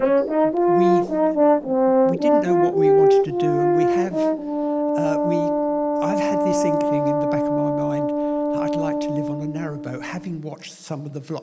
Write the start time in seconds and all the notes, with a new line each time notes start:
0.00 C#4
0.27 D#4
0.52 F4
1.08 D#4
1.34 D4
1.63 C4
2.18 D4
2.45 F4
2.72 G4
3.27 F4
4.11 D#4
4.37 D4